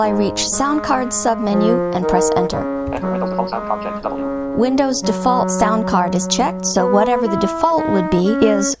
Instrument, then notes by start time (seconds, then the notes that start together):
bassoon
0.02 G#2
0.51 G#3
1.50 F3
2.00 D#3
2.50 C#3
3.00 F#3
3.51 G#3
4.02 C#3
5.01 F#3
6.76 B3
7.24 E4
7.76 D#4
8.23 C#4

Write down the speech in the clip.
I reach Sound Card submenu and press Enter. Enter Windows default sound card checked W. Windows default sound card is checked, so whatever the default would be is